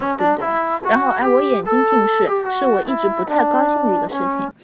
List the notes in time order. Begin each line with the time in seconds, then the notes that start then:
0.00 C#4
0.18 D4
0.40 E4
0.84 F#4
1.22 G4
1.66 A4
2.27 G4
2.45 F#4
2.86 E4
3.27 D4
4.11 C#4